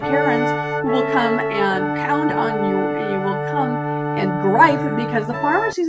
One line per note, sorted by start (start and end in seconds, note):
0.00 0.85 D3
0.00 0.84 D4
0.00 5.73 A4
0.00 0.86 F#5
0.84 1.70 A3
0.84 1.69 C#4
0.84 1.72 E5
1.71 5.30 D3
1.71 5.30 D4
1.71 5.32 F#5
5.30 5.73 C#4
5.30 5.72 E4
5.30 5.73 A5